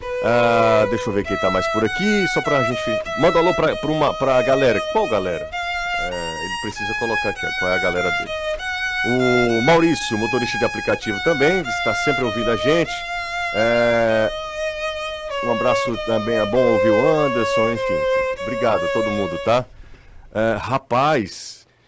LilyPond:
\new Staff \with { instrumentName = "violin" } { \time 4/4 \tempo 4 = 98 b'2 e''4 fis''4 | e''8 dis''8 e''4 dis''2~ | dis''4 f''4 ais''4 gis''4 | fis''4 f''8 dis''8 fis''4 f''8 fis''8 |
gis''2 fis''4 f''4 | dis''4 f''2 dis''4~ | dis''4 cis''4 dis''4 c''4 | cis''4 c''4 cis''2 | }